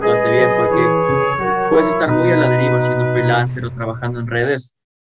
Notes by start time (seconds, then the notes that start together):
0.00 G#3 G#4 B4 D#5
0.35 F#3
0.70 E3 C#5
1.08 C#3
1.38 F#3 F#4 A#4
1.73 E4
2.06 B2 D#4 F#4 B4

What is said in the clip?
todo esté bien, porque puedes estar muy a la deriva siendo freelancer o trabajando en redes